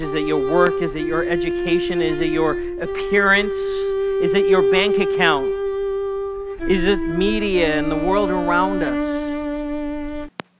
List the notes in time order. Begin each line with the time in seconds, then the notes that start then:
0.02 G4
0.96 F4
2.83 G4
6.58 E4
7.52 D4